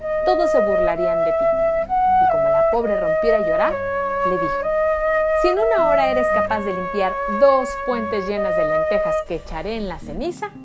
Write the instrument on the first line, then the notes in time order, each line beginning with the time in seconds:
flute
0.00 D#5
0.93 E5
1.86 F#5
2.29 E5
2.80 D#5
3.70 C#5
4.62 D#5
5.56 E5
6.01 D#5
6.47 C#5
8.33 D#5